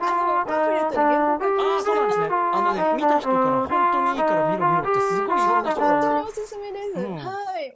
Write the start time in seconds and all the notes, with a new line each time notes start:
0.00 F4
0.47 D#4
0.95 D4
1.39 G4
1.84 G#4
2.29 F4
2.77 D#4
2.99 D4
3.23 C4
3.69 F4
4.17 D#4
4.60 F4
4.84 G4
5.29 F4
5.64 D#4
5.79 D4